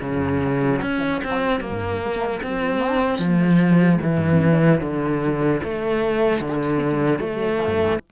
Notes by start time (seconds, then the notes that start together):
0.00 C#3
0.81 C#4
1.23 C4
1.60 A#3
2.42 C4
3.18 F3
4.01 E3
4.81 D3
5.63 A3
6.40 D3
7.19 A3